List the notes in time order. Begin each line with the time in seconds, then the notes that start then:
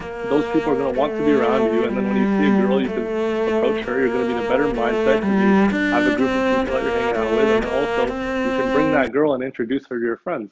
0.00 A#3
0.94 A3
1.88 G3
2.87 A3
3.84 A#3
4.75 A3
5.22 G3
5.71 D4
6.18 C4
6.68 A#3
7.15 A3
7.63 A#3
8.08 C4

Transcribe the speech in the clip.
those people are going to want to be around you. And then when you see a girl, you can approach her. You're going to be in a better mindset because you have a group of people that you're hanging out with. And then also, you can bring that girl and introduce her to your friends.